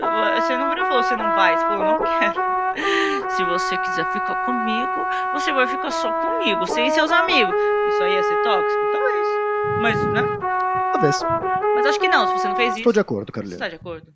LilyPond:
\new Staff \with { instrumentName = "trombone" } { \time 4/4 \tempo 4 = 150 e'2 fis'4 e'4~ | e'8 dis'8 e'4 fis'4 g'4 | fis'1~ | fis'2~ fis'8. e'4~ e'16~ |
e'8. dis'4 e'8 fis'8 gis'4~ gis'16~ | gis'1~ | gis'2 fis'2 | e'8 fis'8 gis'4 fis'2 | }